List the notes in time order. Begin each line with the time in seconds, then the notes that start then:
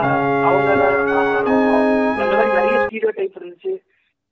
0.00 C#3 C#4 G#4 F5
0.75 C#4
1.06 F#5
1.45 C4 D#4 G#5
2.15 G#3 G#4 C5